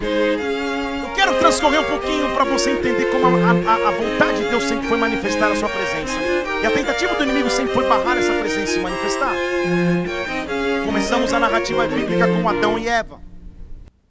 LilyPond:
<<
  \new Staff \with { instrumentName = "violin" } { \time 4/4 \tempo 4 = 149 c''4 f''2 dis''4 | f''4 dis''4 cis''4 c''4~ | c''4 cis''4 dis''4 f''4 | g''4 gis''4 g''4 gis''4 |
g''4 f''4 g''8 f''8 dis''4 | f''4 g''8 gis''8 ais''4 gis''4~ | gis''4 g''4 f''4 dis''4 | cis''4 c''8 cis''16 dis''16 c''4 ais'4 | }
  \new Staff \with { instrumentName = "violin" } { \time 4/4 gis'2~ gis'8 ais'8 c''4 | cis''4 c''4 ais'4 a'4~ | a'4 ais'4 gis'2 | ais'4 c''4 cis''4 c''4 |
ais'8 c''8 d''2 c''4 | ais'2 c''2~ | c''4 cis''8 dis''8 gis'4 ais'8 c''8~ | c''8 ais'4 a'16 g'16 a'4 f'4 | }
  \new Staff \with { instrumentName = "viola" } { \time 4/4 dis'4 cis'2 gis'4 | g'2 f'2~ | f'2 dis'4 cis'4~ | cis'4 dis'4 ais'4 dis'8 f'8 |
g'8 a'8 ais'8 gis'8 g'2 | f'4 dis'8 f'8 g'4 f'4~ | f'4. dis'8 cis'4. c'8 | cis'8 f'8 fis'8 c'8 f'8 dis'8 d'4 | }
  \new Staff \with { instrumentName = "cello" } { \time 4/4 gis4 cis'2 c'4 | ais4 c'4 cis'8 dis'8 f'4 | f4 ais4 c'4 cis'4 | ais4 gis4 ais4 c'8 d'8 |
dis'4 ais4 b4 c'4 | d'4 dis'4 e'4 f'4 | f4 ais8 c'8 cis'4 g8 a8 | ais4 dis4 f4 ais,4 | }
>>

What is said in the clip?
Eu quero transcorrer um pouquinho para você entender como a, a, a, vontade de Deus sempre foi manifestar a sua presença. E a tentativa do inimigo sempre foi barrar essa presença e manifestar. Começamos a narrativa bíblica com Adão e Eva.